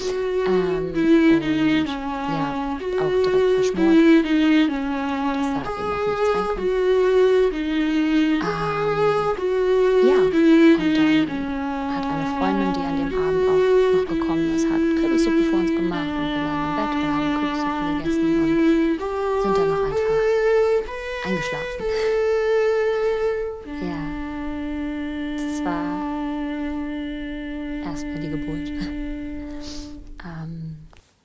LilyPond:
\new Staff \with { instrumentName = "viola" } { \time 4/4 \tempo 4 = 64 fis'4 e'8 dis'8 cis'4 fis'4 | e'8 dis'8 cis'4 gis'4 fis'4 | dis'4 gis'4 fis'4 e'8 dis'8 | cis'2 fis'4 e'4~ |
e'4 d'2~ d'16 e'8.~ | e'16 g'4 a'4 b'4 a'8.~ | a'4~ a'16 d'2~ d'8.~ | d'1 | }